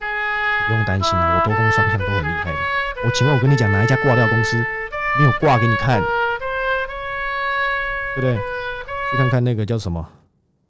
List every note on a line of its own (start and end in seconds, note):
0.00 0.99 G#4
0.99 1.48 E4
1.49 1.98 A4
1.99 2.23 B4
2.23 2.45 G#4
2.45 2.94 C#5
2.96 3.45 B4
3.45 4.91 A4
4.91 5.40 D5
5.41 5.90 C#5
5.90 6.39 A#4
6.40 6.88 C5
6.88 8.34 C#5
8.34 8.83 B4
8.87 9.34 C#5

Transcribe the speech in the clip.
你不用担心啦，我多空双向都很厉害的。我请问，我跟你讲，哪一家挂掉公司没有挂给你看？对不对？去看看那个叫什么？